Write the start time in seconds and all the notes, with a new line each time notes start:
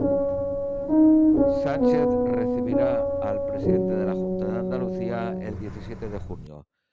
0.00 C#4
0.88 D#4
1.36 C#4
1.79 B3
2.71 C#4
3.65 F#3